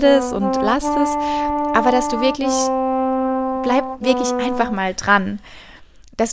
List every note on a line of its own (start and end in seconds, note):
0.00 0.37 B3
0.37 0.77 C4
0.77 2.37 D4
2.37 3.97 C4
3.98 4.78 B3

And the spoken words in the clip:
das und lass es. Aber dass du wirklich, bleib wirklich einfach mal dran. Dass